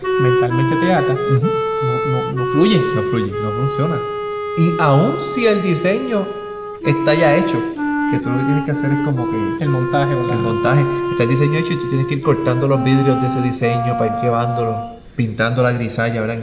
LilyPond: \new Staff \with { instrumentName = "clarinet" } { \time 4/4 \tempo 4 = 128 fis'4 e'4 fis'8 gis'8 a'4~ | a'4 fis'2 gis'4~ | gis'1~ | gis'2~ gis'8 e'4.~ |
e'8 d'4 cis'4 d'4 e'8~ | e'8 f'2.~ f'8~ | f'2 e'4 c'4~ | c'4 ais2. | }